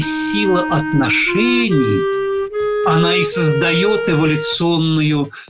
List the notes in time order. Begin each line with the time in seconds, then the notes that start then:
0.00 D#4
1.25 F4
1.67 G4
2.50 G#4
3.31 A#4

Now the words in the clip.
сила отношений, она и создает эволюционную